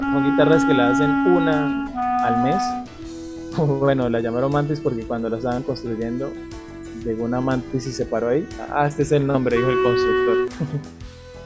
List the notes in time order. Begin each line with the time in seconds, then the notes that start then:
0.00 C#4
1.93 B3
2.86 E4
9.53 F#4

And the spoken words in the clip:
Son guitarras que la hacen una al mes. Bueno, la llamaron Mantis porque cuando la estaban construyendo llegó una mantis y se paró ahí. Ah, este es el nombre, dijo el constructor.